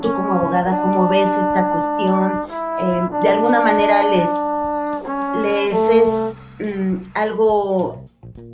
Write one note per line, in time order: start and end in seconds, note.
0.00 0.65 C#4
0.70 2.48 D4
2.48 3.10 E4
3.10 5.04 D4
5.06 5.69 C#4
5.69 6.33 A3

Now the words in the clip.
tú como abogada, ¿cómo ves esta cuestión? Eh, de alguna manera les, les es mm, algo,